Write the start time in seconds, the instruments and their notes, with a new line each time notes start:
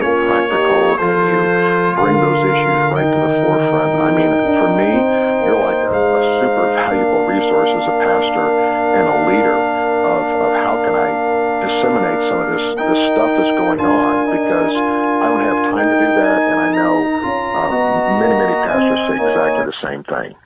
0.00 tuba A#3, trombone C#4, horn F4, trumpet C#5
0.49 trombone D#4, horn G4
0.97 tuba F3, trombone F4, horn A4, trumpet C5
1.96 tuba D3, horn A#4, trumpet F5
2.92 tuba D#3, trombone D#4, trumpet G5
3.93 tuba D#4
4.44 tuba D4
4.91 tuba C4, horn C5
5.40 tuba A#3
5.90 tuba G#3, trumpet F5
6.86 tuba A#3, trombone D4, horn A#4
12.76 trombone D#4, tuba D#4, trumpet G5
13.77 tuba D4, trombone F4, trumpet G#5
14.25 trombone D#4
14.74 trombone F4
15.73 tuba D#4, trombone D#4, trumpet G5
16.23 trumpet G#5
16.73 trumpet A#5
17.22 tuba C#4, trombone F4
17.68 tuba B3, trombone F#4, horn D#5
18.20 tuba A#3
18.67 trombone C4, tuba C4, trumpet G#5
19.17 tuba A#3, trombone D#4, horn C#5